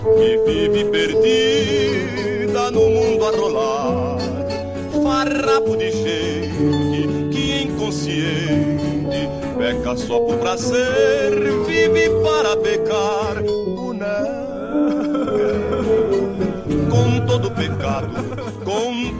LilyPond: \new Staff \with { instrumentName = "tuba" } { \time 4/4 \tempo 4 = 110 a4 gis4 a4 gis8 fis8 | gis4 a2 b4 | cis'4 d'4 a2 | d2.~ d8 d'8~ |
d'8 cis'4 b4 ais4 b8 | a8 gis4 a2~ a8~ | a8 gis8 fis4 cis'4 d'4 | gis4 a8 g8 fis8 d8 a,4 | }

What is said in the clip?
que vive perdida no mundo a rolar. Farrapo de gente que inconsciente peca só por prazer, vive para pecar. Com todo pecado, com